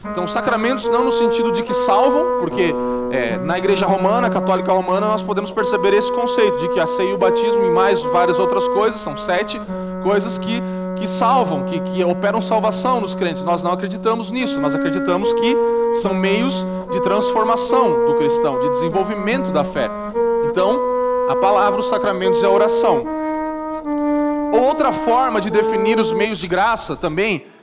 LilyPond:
\new Staff \with { instrumentName = "bassoon" } { \time 4/4 \tempo 4 = 73 gis4 ais4 b4 b,4 | fis2~ fis8. b4~ b16~ | b8. ais4 b4 gis4 fis16~ | fis1~ |
fis4. cis'4 ais4 fis8~ | fis8 b4 ais4 b8 gis8 fis8 | gis8 ais8 b2 ais4 | dis'4 d'4 dis'4 a4 | }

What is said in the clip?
Então, sacramentos não no sentido de que salvam, porque é, na igreja romana, católica romana, nós podemos perceber esse conceito de que a ceia e o batismo e mais várias outras coisas, são sete coisas que que salvam, que, que operam salvação nos crentes. Nós não acreditamos nisso, nós acreditamos que são meios de transformação do cristão, de desenvolvimento da fé. Então, a palavra, os sacramentos e a oração. Ou outra forma de definir os meios de graça também